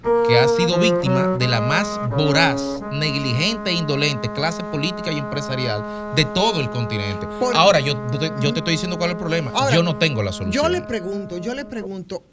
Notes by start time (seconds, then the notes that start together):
0.04 A#3
0.69 F3
1.03 F#3
1.39 G#3
2.09 C#3
2.79 G#3